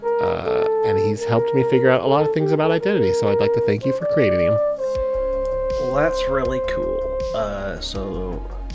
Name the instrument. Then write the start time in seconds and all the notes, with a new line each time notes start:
horn
0.02 A#4
0.43 A4
1.17 A#4
2.02 A4
2.39 G4
2.61 A4
2.79 A#4
3.81 C5
4.01 D5
4.78 C5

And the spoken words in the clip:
uh, and he's helped me figure out a lot of things about identity. So I'd like to thank you for creating him. Well, that's really cool. Uh, so,